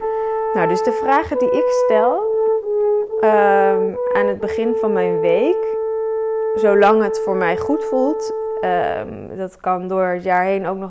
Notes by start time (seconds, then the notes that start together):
0.00 A4
1.32 B4
2.21 A4
2.62 G#4
3.09 A4
3.93 B4
4.39 A4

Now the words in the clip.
Nou, dus de vragen die ik stel um, aan het begin van mijn week zolang het voor mij goed voelt, um, dat kan door het jaar heen ook nog